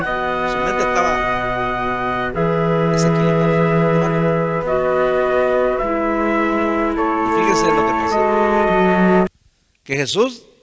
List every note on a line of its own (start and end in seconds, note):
0.00 1.19 B3
0.00 2.33 F#4
0.00 2.31 D#5
0.00 2.31 F#5
1.19 2.34 B2
2.31 4.61 E3
2.31 4.64 G#4
2.31 6.93 B4
2.31 4.65 E5
4.61 5.76 B3
4.61 5.81 F#4
4.61 5.77 D#5
5.77 6.97 G#3
5.77 6.93 E5
5.84 8.12 E4
6.95 8.10 A3
6.95 9.26 A4
6.95 8.11 C#5
8.10 8.68 G#3
8.10 9.27 F#4
8.10 9.26 D#5
8.69 9.26 F#3